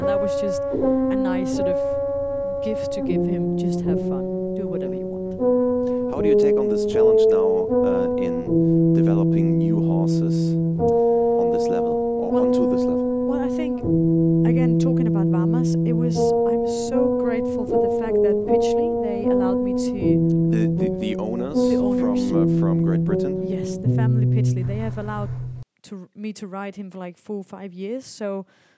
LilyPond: \new Staff \with { instrumentName = "tuba" } { \time 4/4 \tempo 4 = 78 cis'4 c'4 cis'2 | f4 fis2 b4 | gis4 a4 b4 e4~ | e2 ais2 |
b2 e2~ | e4 ais4 b4 ais8 gis8 | ais4 b4 e4 fis4 | b4 e4 fis4 b,4 | }